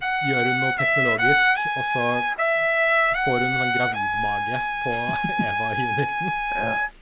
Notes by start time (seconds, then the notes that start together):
0.01 F#5
0.78 E5
1.18 F#5
1.56 G#5
2.38 E5
3.14 F#5
3.94 G#5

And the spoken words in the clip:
gjør hun noe teknologisk, og så får hun sånn gravidmage på Eva-uniten. Ja.